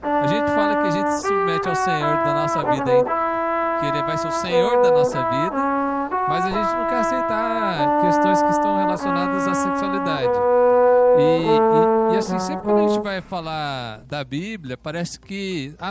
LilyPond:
\new Staff \with { instrumentName = "trombone" } { \time 4/4 \tempo 4 = 147 d'2. g'4 | fis'4 e'4. d'16 cis'16 b8 e'8~ | e'2. b4~ | b8 e'4 cis'4. fis'4 |
e'2. d'4~ | d'2 cis'2~ | cis'4 b2. | a2 fis4 gis4 | }